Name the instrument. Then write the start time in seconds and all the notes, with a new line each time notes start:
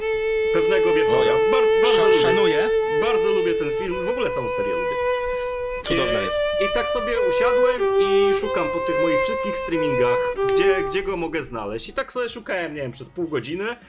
violin
0.00 A4
3.89 B4
5.85 D5
7.14 B4
7.78 G4
8.42 C5
9.71 B4
10.35 G4